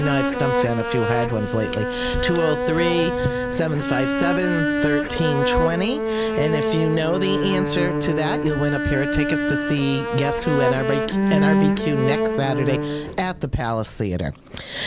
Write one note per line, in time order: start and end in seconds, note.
0.00 0.33 C#4
0.33 0.66 B3
0.66 1.29 A#3
1.29 3.74 B3
3.79 4.39 C#4
4.39 5.05 D4
5.07 5.70 B3
5.70 7.00 A3
7.00 8.47 D3
8.48 9.77 D4
9.77 10.42 A#3
10.42 10.75 B3
10.76 11.08 A3
11.11 11.76 G3
11.77 12.40 A3
12.40 13.06 D3